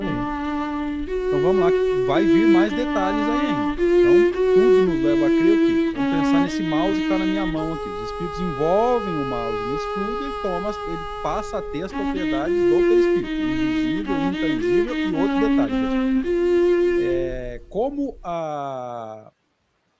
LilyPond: \new Staff \with { instrumentName = "viola" } { \time 4/4 \tempo 4 = 111 d'2 fis'2 | e'4 d'2 f'4 | fis'4 e'2 cis'4 | dis'2 gis'2~ |
gis'1~ | gis'2 cis'8 dis'8 f'4~ | f'8 dis'4. cis'8 dis'8 f'8 dis'8 | cis'4 c'4 f'2 | }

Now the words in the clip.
aí. Então, vamos lá, que vai vir mais detalhes aí ainda. Então, tudo nos leva a crer o quê? Vamos pensar nesse mouse que está na minha mão aqui. Os espíritos envolvem o mouse nesse fluido, ele toma, ele passa a ter as propriedades do perispírito, invisível, intangível e outro detalhe, deixa. É, como a